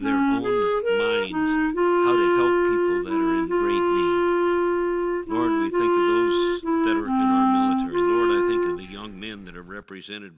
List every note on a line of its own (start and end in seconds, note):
0.00 0.41 C#4
0.41 0.82 G#4
0.82 1.26 A#4
1.30 1.73 D#4
1.73 3.05 F4
3.05 3.47 E4
3.47 5.24 F4
5.26 5.70 E4
5.70 6.58 F4
6.62 7.03 E4
7.03 7.90 C4
7.90 8.78 F4